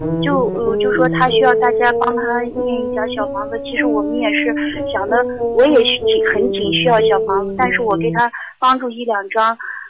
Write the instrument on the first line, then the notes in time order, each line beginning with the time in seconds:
tuba
0.00 E3
0.30 F#3
0.65 G#3
0.94 E3
1.28 A3
1.88 A#3
2.55 B3
3.16 C#4
3.76 D4
4.75 C#4
5.08 B3
5.38 A#3
5.67 B3
6.01 A3
6.34 G3
6.63 E3
6.97 A3
7.27 G3
7.60 F#3
7.89 E3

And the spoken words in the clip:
就呃就说他需要大家帮他念一点小房子。其实我们也是想的，我也紧很紧需要小房子，但是我给他帮助一两张，